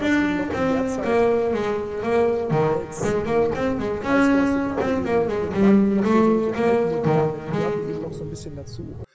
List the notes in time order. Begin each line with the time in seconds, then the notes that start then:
0.00 D4
0.53 C4
1.03 A#3
1.53 G#3
2.02 A#3
2.50 D#3
3.03 G#3
3.25 A#3
3.55 C4
3.78 G#3
4.02 C#4
4.80 C4
5.05 A#3
5.27 G#3
5.53 G3
6.04 A3
6.55 A#3
7.05 D#3
7.52 G#3